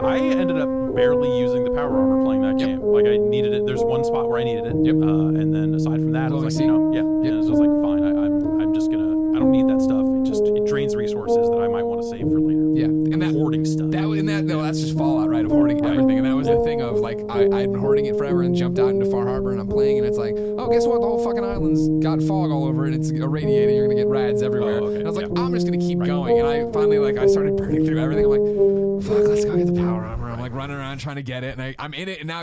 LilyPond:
\new Staff \with { instrumentName = "tuba" } { \time 4/4 \tempo 4 = 64 c'4 b4 c'4 gis4 | ais4 dis2 dis'4 | d'4 dis'4 c'4 gis4 | ais4 dis2. |
dis'8 d'8 c'8 ais8 gis8 g8 gis8 f8 | g4 gis4 ais4 dis4~ | dis4 gis2 f4 | ais8 gis8 g8 dis8 gis8 g8 gis8 f8 | }